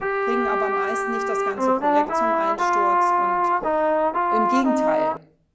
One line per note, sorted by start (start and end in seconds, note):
0.00 1.55 G4
1.56 1.80 C4
1.80 2.06 D4
2.09 2.58 E4
2.58 3.61 F4
3.63 4.14 D#4
4.14 4.64 F4
4.64 5.16 D#4